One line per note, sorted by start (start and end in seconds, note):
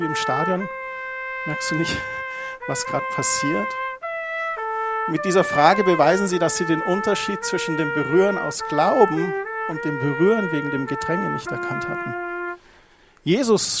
0.00 0.57 A4
0.59 2.59 C5
2.60 2.84 B4
2.84 3.98 C5
4.02 4.57 E5
4.57 5.14 A4
5.15 5.72 D5
5.72 6.00 C5
6.00 6.28 A#4
6.31 7.41 A4
7.41 8.55 A#4
8.59 9.16 A4
9.16 9.44 G4
9.44 9.72 A4
9.73 10.86 A#4
10.86 11.43 A4
11.45 12.59 F4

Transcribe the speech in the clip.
wie im Stadion. Merkst du nicht, was gerade passiert? mit dieser Frage beweisen sie, dass sie den Unterschied zwischen dem Berühren aus Glauben und dem Berühren wegen dem Gedränge nicht erkannt hatten. Jesus